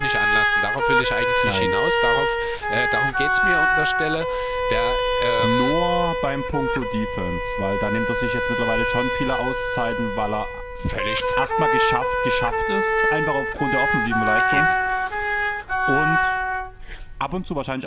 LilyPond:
\new Staff \with { instrumentName = "oboe" } { \time 4/4 \tempo 4 = 115 gis'4. ais'8 b'4 ais'4~ | ais'4 gis'4 fis'2 | b'1~ | b'8 ais'8 b'2.~ |
b'1~ | b'4 c''8 b'8 a'4 b'4 | a'2 gis'4 fis'4~ | fis'4 gis'4 fis'2 | }